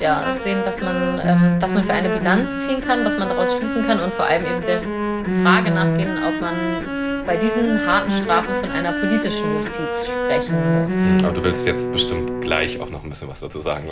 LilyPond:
\new Staff \with { instrumentName = "cello" } { \time 4/4 \tempo 4 = 149 cis'8 c'8 ais4 c'4 f4 | fis8 gis8 a8 fis8 cis'4 d'4 | b4 cis'4 ais4 b8 a8 | gis4 fis4 e4 dis'4 |
e'4 cis'4 a4 d'4 | g8 a8 b8 cis'8 d'4 gis4 | ais4 b4 e4 fis4 | b,1 | }